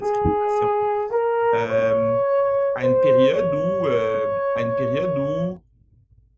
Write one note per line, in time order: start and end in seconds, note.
0.00 1.11 G#4
1.11 1.66 A#4
1.68 2.79 C#5
2.80 3.32 C5
3.32 5.55 C#5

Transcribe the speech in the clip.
discrimination. à une période où, à une période où,